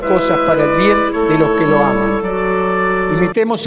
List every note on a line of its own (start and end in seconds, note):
0.00 1.11 G#3
0.00 2.24 E4
0.00 1.12 B4
0.00 0.57 E5
0.58 1.12 D5
1.12 1.65 A3
1.12 3.32 A4
1.12 2.23 C#5
1.65 2.21 G3
2.21 3.32 F#3
2.21 3.32 F#4
2.21 3.32 D5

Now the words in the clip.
cosas para el bien de los que lo aman. Imitemos